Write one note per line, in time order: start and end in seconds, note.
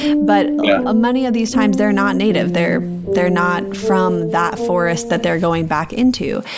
0.00 0.75 D4
0.75 1.51 B3
1.53 2.28 C4
2.28 3.04 F3
3.06 3.80 G3
3.80 4.56 A3
4.56 5.32 A#3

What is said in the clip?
But yeah. many of these times they're not native. They're they're not from that forest that they're going back into.